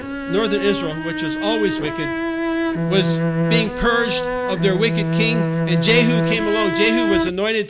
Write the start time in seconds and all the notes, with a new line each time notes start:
0.00 C#4
0.90 D#4
1.86 E4
2.74 E3
3.65 B3
4.57 E3
6.36 E4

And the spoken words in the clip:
northern Israel, which was always wicked, was being purged of their wicked king, and Jehu came along. Jehu was anointed